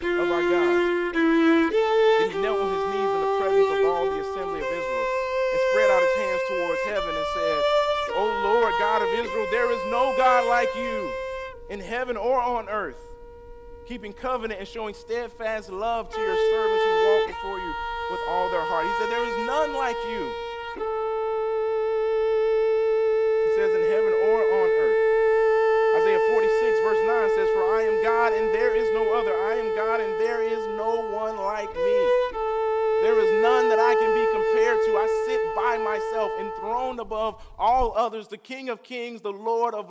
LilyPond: \new Staff \with { instrumentName = "violin" } { \time 4/4 \tempo 4 = 52 f'4 e'8 a'8 g'2 | c''2 d''4 ais'4 | c''2 ais'2~ | ais'2 a'4 ais'4~ |
ais'2 a'2~ | a'1~ | a'2.~ a'8 b'8 | a'1 | }